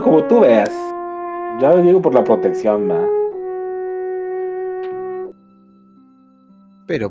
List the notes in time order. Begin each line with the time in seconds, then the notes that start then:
0.00 C#4
0.65 F4
1.98 F#4
2.68 G#4
3.31 F#4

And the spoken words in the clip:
como tú veas. Ya lo digo por la protección, ¿va? Pero